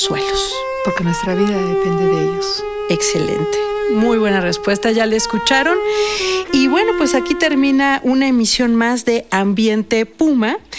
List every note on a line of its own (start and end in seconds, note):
0.00 0.50 G4
0.50 1.02 C5
1.03 1.29 A#4
1.30 1.54 G#4
1.54 2.56 G4
2.56 5.14 G#4
5.16 5.68 A#4
5.68 6.19 G#4
6.19 6.45 F#4
6.48 7.77 F4